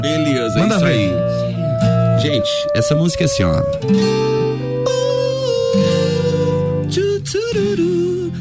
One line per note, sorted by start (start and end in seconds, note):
0.00 0.75 E5
0.75 1.52 D5
1.53 2.28 E5
2.28 3.05 D5
3.06 3.80 C#5
3.80 4.57 A4
4.59 5.36 B4
5.37 6.12 C5
6.12 6.89 B4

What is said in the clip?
Beleza, Manda é isso ver. aí. Gente, essa música é assim, ó. Tchutchururu,